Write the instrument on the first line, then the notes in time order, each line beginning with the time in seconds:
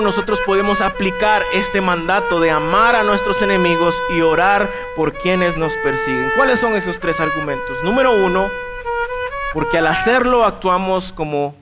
oboe
0.00 A#4
0.27 B4
0.47 C#5
0.94 B4
2.14 A#4
2.35 B4
5.13 C#5
5.60 A4
7.01 C#5
7.47 B4
8.84 A#4
9.07 B4
9.30 C#5
9.56 A#4
9.77 F#4